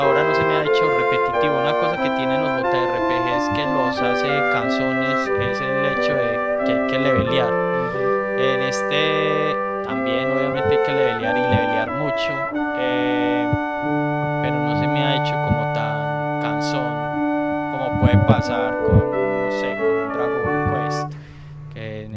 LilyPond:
<<
  \new Staff \with { instrumentName = "trumpet" } { \time 4/4 \tempo 4 = 91 c''4 f''4 g''2 | a''2 g''8 f''8 e''4 | d''2 e''4 d''4~ | d''2. e''4 |
fis''4 g''4 e''4 fis''4~ | fis''1~ | fis''1~ | fis''4 e''4. d''4. | }
  \new Staff \with { instrumentName = "horn" } { \time 4/4 g'4 c''4 d''4 c''4~ | c''4 d''2~ d''8 c''8 | b'8 c''8 d''4. c''4. | b'2. c''4~ |
c''4 b'4 a'2~ | a'1~ | a'1 | b'2 a'2 | }
  \new Staff \with { instrumentName = "trombone" } { \time 4/4 e'4 f'2 e'4 | f'2 g'2~ | g'2. a'4 | g'1 |
a'4 d'4 e'4 d'4~ | d'1~ | d'1~ | d'2 cis'4 fis'4 | }
  \new Staff \with { instrumentName = "tuba" } { \time 4/4 ais4 a4 ais4 c'4 | f'8 e'8 d'8 c'8 b4 c'4 | g4 b4 c'4 f4 | g2. c'4 |
a4 b4 cis'4 d'4~ | d'4 d2.~ | d2 d'4. cis'8 | b8 a8 g4 a4 d4 | }
>>